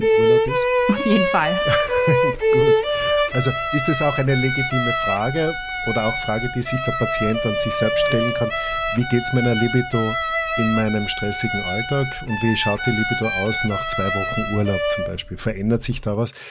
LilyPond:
\new Staff \with { instrumentName = "violin" } { \time 4/4 \tempo 4 = 127 a'4 b'4 cis''4 d''4 | b'4 a'4 d''4 e''4~ | e''4 fis''4 e''4 fis''4~ | fis''2 e''4. d''8~ |
d''2 e''4 fis''4~ | fis''4 e''2 fis''4~ | fis''2 a''4 fis''4 | g''8 fis''8 e''2 d''4 | }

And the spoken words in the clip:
im Urlaub ist? Auf jeden Fall. Gut. Also ist es auch eine legitime Frage oder auch Frage, die sich der Patient an sich selbst stellen kann. Wie geht es meiner Libido in meinem stressigen Alltag und wie schaut die Libido aus nach zwei Wochen Urlaub zum Beispiel? Verändert sich da was?